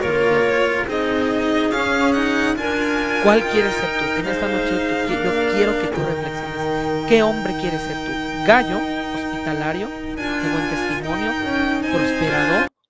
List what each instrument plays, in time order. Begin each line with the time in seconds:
0.00 double bass A#3, cello F4, clarinet A#4, violin C#5
0.87 double bass C4, cello D#4, clarinet G#4, violin D#5
1.71 double bass C#4, cello C#4, violin F5
2.12 cello D#4, violin F#5
2.55 double bass D4, cello F4, clarinet A#4, violin G#5
3.37 double bass D#4, violin G5
3.82 cello D#4
4.23 double bass G#3, clarinet C5, violin F5
5.08 double bass A#3, cello D4, clarinet A#4
5.93 double bass D#3, cello D#4, violin G5
8.49 double bass D#4
10.16 double bass D4, cello F4, violin G#5
11.00 double bass D#4, cello D#4, violin G5
11.42 double bass C#4
11.82 double bass C4, clarinet C5, violin G#5
12.27 double bass D4, cello F4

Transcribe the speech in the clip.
por el diablo. ¿Cuál quieres ser tú? En esta noche tú yo quiero que tú reflexiones, ¿qué hombre quieres ser tú? ¿Gallo, hospitalario, de buen testimonio, prosperador